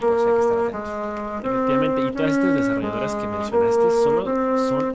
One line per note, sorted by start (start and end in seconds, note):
0.01 0.71 A#3
0.72 1.42 G#3
1.42 2.12 C4
2.14 2.81 C#4
2.81 3.51 G#3
3.51 4.21 A#3
4.25 4.94 C4